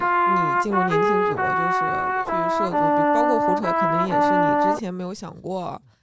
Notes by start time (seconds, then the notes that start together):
0.00 F4
0.72 F#4
0.90 G#4
1.37 F#4
2.27 E4
2.71 D4
3.63 E4
4.10 D4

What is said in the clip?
你进入年轻组，就是去涉足，比包括胡扯，可能也是你之前没有想过